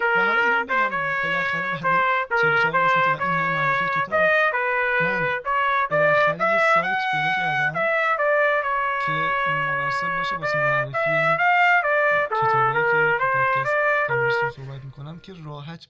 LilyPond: \new Staff \with { instrumentName = "trumpet" } { \time 4/4 \tempo 4 = 132 ais'4. c''8 cis''2 | c''4 ais'4 c''4 cis''4~ | cis''4 dis''4 b'2 | cis''4 d''4 e''4 fis''4~ |
fis''4 e''4 d''4 cis''4~ | cis''2. d''4 | e''4 f''4 d''4 a'4 | ais'4 c''4 d''4 ais'4 | }